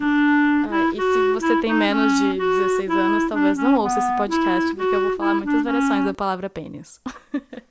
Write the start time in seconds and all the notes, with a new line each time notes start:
0.00 D4
0.69 E4
0.95 F#4
1.39 E4
1.66 D#4
1.88 C#4
2.36 F#4
2.86 E4
3.31 D4
3.54 C#4
3.81 B3
4.27 E4
4.76 F#4
5.17 E4
5.43 D4
5.63 C#4